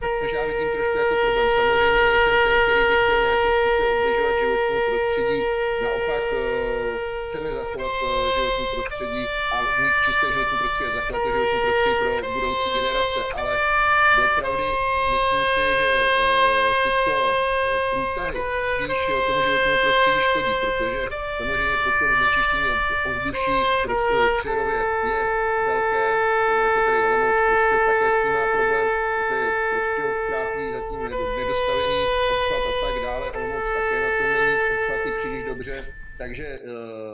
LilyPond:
\new Staff \with { instrumentName = "oboe" } { \time 4/4 \tempo 4 = 54 ais'1~ | ais'2. c''4 | d''2 ais'4 c''4 | d''4 c''2.~ |
c''8 b'8 c''2 d''4~ | d''4 c''8 ais'8 a'2~ | a'1 | b'2 a'2 | }